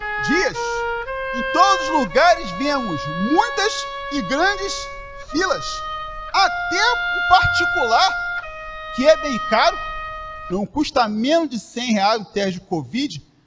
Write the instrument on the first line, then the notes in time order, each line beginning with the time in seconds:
oboe
0.00 G#4
0.54 A#4
1.05 C5
2.09 C#5
5.28 D#5
6.33 F5
8.42 D#5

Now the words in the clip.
dias? Em todos os lugares vemos muitas e grandes filas. Até o particular, que é bem caro, não custa menos de 100 reais o teste de Covid